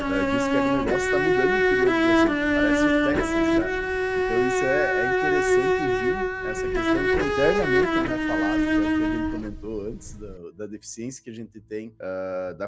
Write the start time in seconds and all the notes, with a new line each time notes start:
0.00 C#4
0.90 F#4
1.86 E4
2.27 D4
3.19 E4
3.61 F#4
6.75 E4
6.95 F#4
7.20 G#4
7.63 F#4
7.83 E4
8.07 D#4